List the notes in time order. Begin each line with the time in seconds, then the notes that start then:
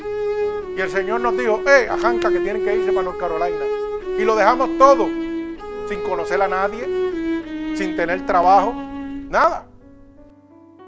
0.00 G#4
0.62 F#4
1.89 F4
2.49 F#4
3.08 G#4
4.02 F#4
4.32 E4
5.58 G#4
6.81 F#4
7.12 E4
7.44 D#4
8.06 C#4